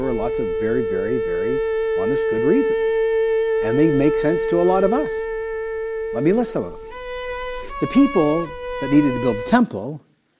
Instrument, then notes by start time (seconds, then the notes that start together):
viola
0.00 A4
6.91 B4
7.69 C#5
8.44 B4